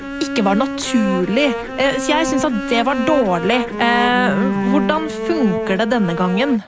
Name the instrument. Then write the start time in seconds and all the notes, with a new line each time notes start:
cello
0.00 C#4
0.84 C4
1.24 A#3
1.67 C4
2.50 C#4
2.86 C4
3.26 A#3
3.70 G#3
4.12 G3
4.95 A3
5.76 A#3